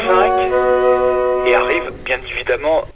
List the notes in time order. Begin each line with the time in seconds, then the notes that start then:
0.00 A#3 F#4 C#5 F#5
0.47 B3 B4 D#5